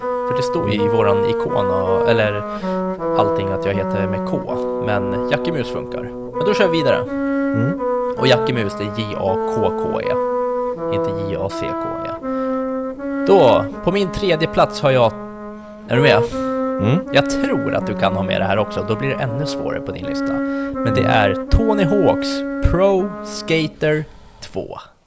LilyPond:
\new Staff \with { instrumentName = "bassoon" } { \time 4/4 \tempo 4 = 81 b4 ais4 b8 ais8 gis8 fis8 | e4 fis4 b,2~ | b,8 b4 cis'4 b8 a8 gis8~ | gis8 a4 b4 e4 e'8~ |
e'8 c'4 cis'4 gis4.~ | gis4. ais8 c'4 cis'4 | fis4 gis4 cis4 cis'4 | c'4 cis'2 gis4 | }